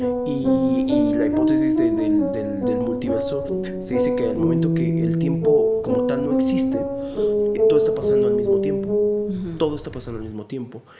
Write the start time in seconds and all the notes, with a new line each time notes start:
0.00 B3
0.44 C4
0.89 D4
1.32 D#4
1.75 E4
1.97 D#4
2.18 C#4
2.61 B3
3.06 C#4
3.47 F#3
3.92 B3
4.36 E3
5.42 A3
5.87 B3
6.29 C4
6.71 C#4
7.15 G#3
7.57 A3
8.01 G#3
8.44 G3
8.87 G#3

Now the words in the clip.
Y, la hipótesis del, del, multiverso se dice que al momento que el tiempo como tal no existe, eh, todo está pasando al mismo tiempo. Todo está pasando al mismo tiempo